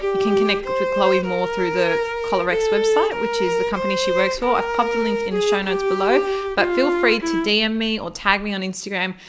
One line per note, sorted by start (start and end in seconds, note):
0.00 0.62 G4
0.64 1.23 C5
1.23 2.48 A#4
2.50 3.11 A4
3.11 3.73 A#4
3.75 4.37 C5
4.41 5.31 A#4
5.31 5.62 G#4
5.65 6.58 G4
6.58 7.20 F4
7.21 7.52 E4